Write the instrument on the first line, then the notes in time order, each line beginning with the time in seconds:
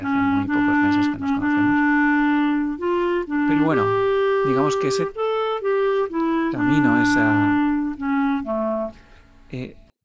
clarinet
0.00 C#4
0.46 D4
1.17 C#4
1.39 D4
2.78 F4
3.26 D4
3.70 G4
5.15 A4
5.61 G4
6.09 E4
6.55 D4
7.97 C#4
8.43 A3